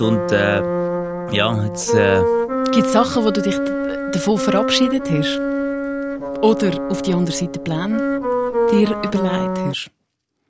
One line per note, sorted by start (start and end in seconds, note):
0.00 1.84 F3
1.86 2.47 A#3
2.47 3.08 C4
3.08 4.32 C#4
4.34 4.96 C4
4.97 6.19 C#4
6.19 7.89 C#3
7.89 8.20 C#4
8.20 8.51 B3
8.51 8.81 A#3
8.81 9.12 G#3
9.13 9.74 F#3